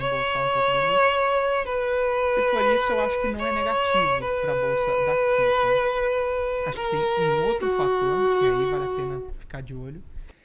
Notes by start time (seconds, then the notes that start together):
0.00 C#5
1.65 B4
3.38 C#5
4.21 B4
6.75 A#4
7.60 F#4